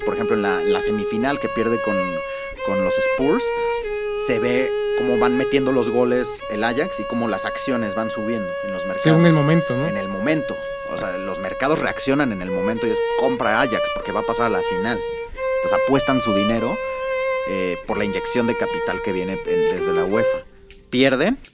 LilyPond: \new Staff \with { instrumentName = "violin" } { \time 4/4 \tempo 4 = 94 gis'2 cis''2 | c''4 ais'4 gis'2~ | gis'2 cis''2~ | cis''1~ |
cis''2.~ cis''8 b'8 | ais'4 d''4 ais'2 | c''4 d''4 c''2 | ais'2~ ais'8 a'8 g'8 c''8 | }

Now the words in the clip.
por ejemplo, en la, en la semifinal que pierde con, con los Spurs, se ve cómo van metiendo los goles el Ajax y cómo las acciones van subiendo en los mercados. Según el momento, ¿no? En el momento. O sea, los mercados reaccionan en el momento y es compra Ajax porque va a pasar a la final. Entonces apuestan su dinero eh, por la inyección de capital que viene en- desde la UEFA. Pierden